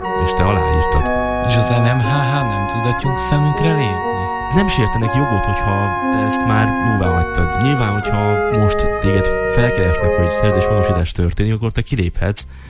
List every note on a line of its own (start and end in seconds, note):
0.00 1.02 F#3
0.00 2.00 F#4
0.00 1.02 A#4
0.00 0.99 A#5
0.99 2.02 B3
0.99 2.02 D#5
0.99 2.99 G#5
2.02 3.01 C#4
2.02 3.02 F4
2.02 9.97 C#5
3.01 3.51 F#3
3.01 5.01 F#4
3.01 5.03 A#5
3.53 4.02 G#3
4.02 4.51 A#3
4.51 5.01 F#3
5.01 6.01 C#4
5.01 7.01 F4
5.01 7.04 G#5
6.01 7.00 C4
7.00 8.00 A#3
7.00 8.01 F#4
7.00 8.03 F#5
8.03 9.01 G#3
8.03 9.03 G#4
8.03 8.51 F5
8.51 11.00 D#5
9.01 10.01 F#3
9.01 10.01 A#4
9.97 11.00 G#3
9.97 10.51 G#4
9.97 10.97 C5
10.51 11.00 F#4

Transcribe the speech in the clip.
És te aláírtad. És az NMHH nem tud a tyúk szemünkre lépni? nem sértenek jogot, hogyha te ezt már jóvá hagytad. Nyilván, hogyha most téged felkeresnek, hogy szerződésmódosítás történik, akkor te kiléphetsz